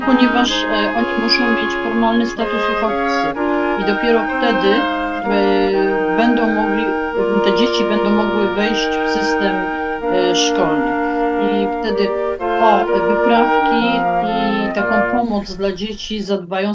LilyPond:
<<
  \new Staff \with { instrumentName = "flute" } { \time 4/4 \tempo 4 = 126 gis'8 ais'8 c''4 cis''2~ | cis''4 dis''4 f''4 gis''4 | g''2 f''2 | g''2. d''4~ |
d''2 g''2~ | g''4 f''2.~ | f''4 d''4 f''4 d''4 | g''4 f''4. dis''8 d''4 | }
  \new Staff \with { instrumentName = "oboe" } { \time 4/4 dis'4 gis'2.~ | gis'4 c''4 cis''4 ais'4~ | ais'4 c''2 ais'4~ | ais'1~ |
ais'1~ | ais'1~ | ais'2 c''4 ais'4~ | ais'2 a'4 f'4 | }
  \new Staff \with { instrumentName = "clarinet" } { \time 4/4 c'8 cis'8 dis'4 f'2~ | f'4 gis'2 f'4 | dis'2. d'4 | dis'2. f'4~ |
f'2 dis'2~ | dis'4 d'2.~ | d'4 g'4 f'2 | dis'8 d'8 c'8 ais8 c'4 ais4 | }
  \new Staff \with { instrumentName = "bassoon" } { \time 4/4 gis2 cis2~ | cis4 gis4 cis'4 d'4 | dis'4 c'4 gis4 ais4 | dis2. ais4~ |
ais4 ais,4 dis2~ | dis4 ais2.~ | ais2 a4 ais4 | dis4 f2 ais,4 | }
>>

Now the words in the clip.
ponieważ e, oni muszą mieć formalny status uchodźcy i dopiero wtedy e, będą mogli, te dzieci będą mogły wejść w system e, szkolny. I wtedy o wyprawki i taką pomoc dla dzieci zadbają